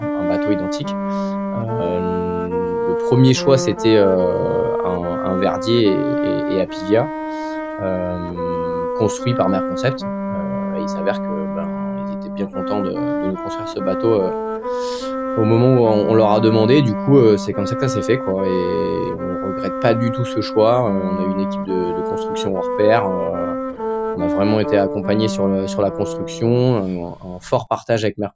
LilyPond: \new Staff \with { instrumentName = "bassoon" } { \time 4/4 \tempo 4 = 72 d'4 g4 a4 ais4 | f8 a8 ais4 c'4 d'4 | dis'2 b4 c'4 | g2. c'8 d'8 |
e'8 c'8 a8 b8 c'4 g4~ | g4 c'4 b4 c'4~ | c'4 g4 a4 b4 | c'8 a8 d'8 d8 g4 e4 | }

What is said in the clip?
un bateau identique? Euh, le premier choix, c'était euh, un, un, Verdier et, et, Apivia. Euh, construit par Mer Concept. Euh, et il s'avère que ben ils étaient bien contents de, de nous construire ce bateau euh, au moment où on, leur a demandé. Du coup, c'est comme ça que ça s'est fait quoi. Et on regrette pas du tout ce choix. on a une équipe de, de construction hors pair. on a vraiment été accompagné sur sur la construction, un, un fort partage avec Mer